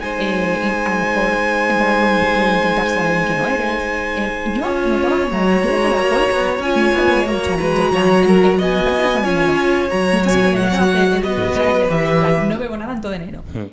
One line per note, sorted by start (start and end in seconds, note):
0.00 4.64 G#3
0.00 4.62 D#4
0.00 4.61 C5
0.00 5.27 G#5
4.61 5.30 C#4
4.61 5.28 F4
4.61 7.57 C#5
5.29 5.63 F#3
5.29 6.61 F#4
5.29 6.62 A#5
5.63 5.96 G#3
5.96 6.29 A#3
6.31 6.59 B3
6.59 6.92 C#4
6.59 7.26 F4
6.59 7.27 G#5
6.93 7.25 B3
7.25 7.58 A#3
7.25 9.23 F#4
7.25 8.59 A#5
7.58 7.94 G#3
7.58 7.91 B4
7.92 8.59 F#3
7.92 8.25 C#5
8.27 8.58 A#4
8.58 9.23 B3
8.58 9.23 D#5
8.58 9.89 G#5
9.23 9.89 C#4
9.23 9.89 F4
9.23 11.21 C#5
9.89 11.23 F#3
9.89 11.87 F#4
9.89 10.22 A#5
10.25 10.55 G#5
10.55 11.21 F#5
11.22 11.88 B3
11.22 12.54 B4
11.22 11.88 D#5
11.88 12.54 E3
11.88 12.54 G4
11.88 12.56 E5